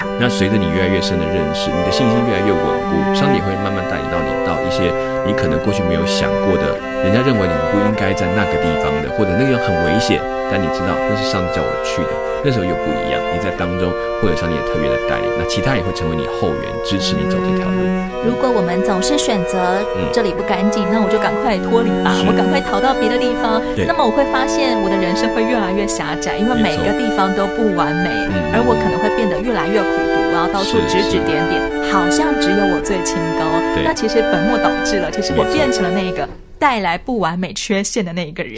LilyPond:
<<
  \new Staff \with { instrumentName = "violin" } { \time 4/4 \tempo 4 = 53 d''2. e''4~ | e''4 d''4 e''4 f''4 | g''4 e''2 f''4 | d''2 cis''2 |
dis''2 e''4 fis''4~ | fis''4 a''2 fis''4~ | fis''8 g''8 a''4 g''4 a''8 g''8 | fis''8 g''8 a''4 g''4 fis''4 | }
  \new Staff \with { instrumentName = "horn" } { \time 4/4 b'4. c''8 d''4. c''16 b'16 | c''4 b'4 c''2 | d''4 c''2. | ais'1 |
b'2. ais'4 | b'4 cis''2 a'4~ | a'4 d''8 c''8 b'4 a'4~ | a'2 d''4 cis''4 | }
  \new Staff \with { instrumentName = "cello" } { \time 4/4 g'1~ | g'2. a'4 | g'2. f'4~ | f'2. fis'4~ |
fis'2 gis'4 cis'4 | d'4 e'2 d'4~ | d'4 fis'4 g'4 e'4 | d'4 e'4 d'4 fis'4 | }
  \new Staff \with { instrumentName = "cello" } { \time 4/4 g4. a8 b8 g8 c'4 | c4 g4 c'8 b8 a4 | b4 c'4 ais4 a4 | ais2. fis4 |
b4 ais4 gis4 fis4 | b4 a2 d'4~ | d'2 e'4 cis'4 | d'4 cis'4 b4 a4 | }
>>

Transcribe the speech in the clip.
那随着你越来越深的认识，你的信心越来越稳固，上帝也会慢慢带领到你到一些你可能过去没有想过的，人家认为你不应该在那个地方的，或者那个地方很危险，但你知道那是上帝叫我去的，那时候又不一样，你在当中会有上帝也特别的带领，那其他也会成为你后援，支持你走这条路。如果我们总是选择这里不干净，嗯，那我就赶快脱离吧，我赶快逃到别的地方。那么我会发现我的人生会越来越狭窄，因为每个地方都不完美，而我可能会变得越来越苦毒，然后到处指指点点，好像只有我最清高。那其实本末倒置了，其实我变成了那个带来不完美缺陷的那一个人。